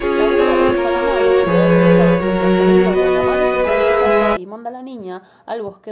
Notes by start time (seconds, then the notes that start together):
0.00 C#4 F4 G#4 C#5
0.38 C4
0.74 A#3 A#4
1.09 F#4
1.46 F3 G#4 B4
2.19 F#3 F#4 A#4
2.93 B3 B4 D#5
3.63 A#3 G#4 E5
4.04 G#3